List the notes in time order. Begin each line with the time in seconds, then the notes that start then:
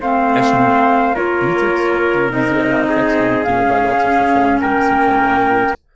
0.00 A3 C4 C5 F5
1.14 A#3 F4 A#4 C#5
2.28 C4 D#4 D#5
2.89 G#4
3.43 C#4 F5
4.60 A#3 A#4 G5